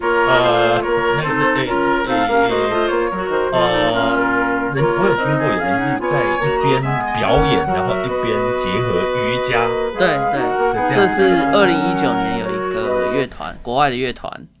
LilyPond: <<
  \new Staff \with { instrumentName = "flute" } { \time 4/4 \tempo 4 = 145 cis''4 f''4 cis''4 c''4 | ais'4 f''4 dis''4 cis''4 | c''4 ais'2~ ais'8 cis''8~ | cis''8 dis''4 f''8 fis''8 gis''4 ais''8~ |
ais''8 gis''4 fis''4. e''8 dis''8~ | dis''1 | f''4 fis''2 f''4 | fis''2 cis''4 dis''4 | }
  \new Staff \with { instrumentName = "oboe" } { \time 4/4 ais'4 c''4 ais'4 a'4 | ais'4 a'8 ais'8 c''4. ais'8~ | ais'8 a'4 f'2 ais'8~ | ais'4 gis'4. cis''4. |
dis''8 e''8 dis''8 cis''4 ais'4 b'8~ | b'1~ | b'4 ais'4 gis'2 | ais'2. b'4 | }
  \new Staff \with { instrumentName = "clarinet" } { \time 4/4 f'2. dis'4 | f'4 dis'8 cis'8 fis'8 f'4 fis'8~ | fis'8 f'8 dis'8 cis'2 f'8~ | f'8 dis'4 cis'8 dis'8 f'4 fis'8~ |
fis'8 b4 cis'4 fis'4.~ | fis'1 | gis'4 fis'4 dis'4 cis'4~ | cis'2 fis'2 | }
  \new Staff \with { instrumentName = "bassoon" } { \time 4/4 ais4 a4 ais4 c'4 | cis'4 c'8 ais4 a8 ais8 fis8 | dis8 f4 ais,2 ais8~ | ais8 c'4 cis'4 b4 ais8~ |
ais8 gis4 ais4 fis4 b8~ | b2. ais4 | gis4 dis'8 ais8 b8 gis8 cis'8 cis8 | fis2. b4 | }
>>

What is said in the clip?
呃，那个那诶诶诶，呃，人我有听过有人是在一边表演，然后一边结合瑜伽。对对对，这是二零一九年有一个乐团，国外的乐团。